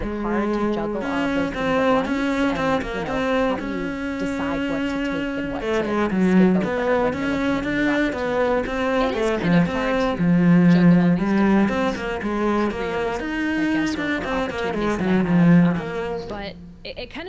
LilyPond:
\new Staff \with { instrumentName = "cello" } { \time 4/4 \tempo 4 = 118 gis2 cis'4 c'4 | cis'4 c'8 ais8 c'4 cis'4~ | cis'2. a8 gis8 | fis4 b4 cis'4 d'4 |
b4 c'4 a8 f8 c'4 | f2 g4 c'8 ais8 | gis4 ais4 dis'4. d'8 | c'8 ais8 gis8 fis8 f4 ais4 | }